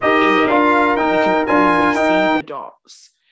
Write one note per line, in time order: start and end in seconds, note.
0.01 0.47 D#4
0.01 0.49 G4
0.01 2.41 A#4
0.01 0.47 D#5
0.47 0.96 D4
0.47 0.98 F4
0.47 0.96 F5
0.96 1.44 D#4
0.96 1.47 D#4
0.96 1.45 G5
1.46 1.94 D4
1.46 1.95 F4
1.46 1.95 G#5
1.94 2.41 D#4
1.94 2.41 G5